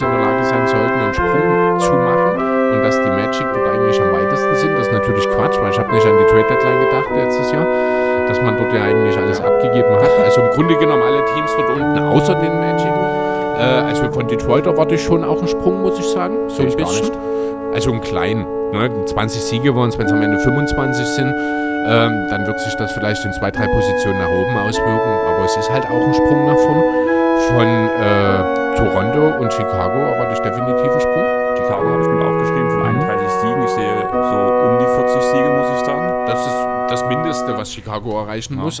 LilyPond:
<<
  \new Staff \with { instrumentName = "trumpet" } { \time 4/4 \tempo 4 = 51 c''4. d''8 e''4 d''4~ | d''4 c''4 b'2 | e''4 cis''4 fis''2 | e''1~ |
e''4 fis''2. | gis''4 a''2 gis''4 | fis''4 e''4 dis''4 cis''4~ | cis''4 dis''2. | }
  \new Staff \with { instrumentName = "horn" } { \time 4/4 g'4 a'8 b'8 c''2 | b'4 a'8 g'8 fis'2 | b'4 a'2.~ | a'1~ |
a'1 | b'4 a'4 b'2 | cis''2 b'2 | ais'4 b'2. | }
  \new Staff \with { instrumentName = "trombone" } { \time 4/4 e'4 f'4 g'2~ | g'8 fis'8 e'4 dis'4. cis'8 | b4 e'4 d'2 | cis'1~ |
cis'4 d'2.~ | d'4 e'4 b4 e'4 | cis'4 fis'2 gis'4 | fis'1 | }
  \new Staff \with { instrumentName = "tuba" } { \time 4/4 c'4 f4 c'4 g4~ | g4 a4 b4. a8 | gis4 a4 d8 e8 fis8 d8 | a1~ |
a4 d'2 cis'4 | b4 cis'4 dis'4 e'4 | ais2 b4 e4 | fis4 b2. | }
>>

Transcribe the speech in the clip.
in der Lage sein sollten, einen Sprung zu machen und dass die Magic dort eigentlich am weitesten sind. Das ist natürlich Quatsch, weil ich habe nicht an die Trade Deadline gedacht letztes Jahr, dass man dort ja eigentlich alles ja. abgegeben hat. Also im Grunde genommen alle Teams dort unten, außer den Magic. Äh, also von Detroit erwarte ich schon auch einen Sprung, muss ich sagen. So ein bisschen. Also einen kleinen. Ne? 20 Siege waren es, wenn es am Ende 25 sind ähm, dann wird sich das vielleicht in zwei, drei Positionen nach oben auswirken. Aber es ist halt auch ein Sprung nach vorn. Von äh, Toronto und Chicago erwarte ich definitiv einen Sprung. Chicago habe ich mit aufgeschrieben von 31 mhm. Siegen. Ich sehe so um die 40 Siege, muss ich sagen. Das ist das Mindeste, was Chicago erreichen ja. muss.